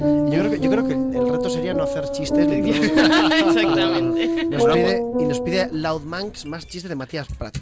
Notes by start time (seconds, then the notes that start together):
0.00 D4
0.60 C4
1.14 B3
1.71 C#4
2.30 D4
2.86 D#4
3.40 E4
4.57 A#3
5.12 B3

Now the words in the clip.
yo, uf. creo que, yo creo que el, el reto sería no hacer chistes. mientras- Exactamente. Nos Bueno, pide, y nos pide Loudmanx más chistes de Matías Prats.